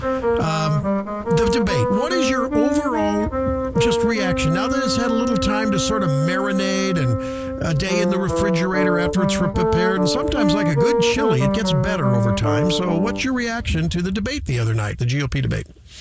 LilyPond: \new Staff \with { instrumentName = "bassoon" } { \time 4/4 \tempo 4 = 145 c'8 ais8 gis4 g8 gis8 ais4 | b4 c'4 d'4 dis'4 | c'4 ais4 c'2~ | c'1~ |
c'2. f4 | e4 d4 g4 a4 | d4 d'4 ais4 a8 g8 | fis4 g4 d4 g,4 | }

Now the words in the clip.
Um, the debate. What is your overall just reaction now that it's had a little time to sort of marinate and a day in the refrigerator after it's prepared, and sometimes like a good chili, it gets better over time. So, what's your reaction to the debate the other night, the GOP debate?